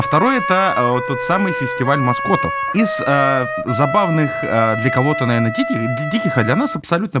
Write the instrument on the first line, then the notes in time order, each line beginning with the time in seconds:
trumpet
0.00 C#5
0.93 B4
1.83 C#5
2.75 D#5
3.66 E5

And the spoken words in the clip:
второй это э, тот самый фестиваль маскотов. Из э, забавных э, для кого-то, наверное, диких, диких, а для нас абсолютно